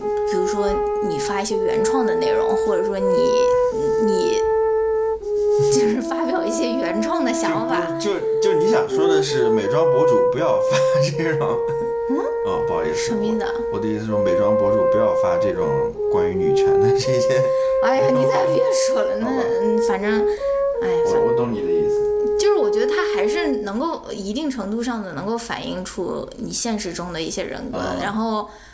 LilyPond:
\new Staff \with { instrumentName = "horn" } { \time 4/4 \tempo 4 = 81 gis'2 a'2 | b'4 a'2 gis'4 | e'2. a'4 | g'8 a'8 b'4 c''4 ais'4~ |
ais'2. c''4~ | c''4 ais'8 gis'8 g'4 c''4~ | c''2 ais'4 gis'8 cis''8 | ais'4 gis'2. | }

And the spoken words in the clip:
比如说你发一些原创的内容，或者说你你就是发表一些原创的想法。就就你想说的是，美妆博主不要发这种。嗯， 哦，不好意思，什么意思啊？我的意思是，美妆博主不要发这种关于女权的这些。哎呀，你再别说了，那嗯，反正，哎，我我懂你的意思。就是我觉得他还是能够一定程度上的能够反映出你现实中的一些人格，然后，